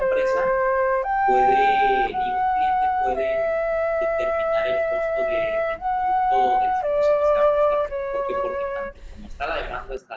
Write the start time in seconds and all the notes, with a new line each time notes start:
0.00 C5
1.03 G5
2.11 F#5
3.14 E5
5.78 F#5
6.82 D5
7.89 C#5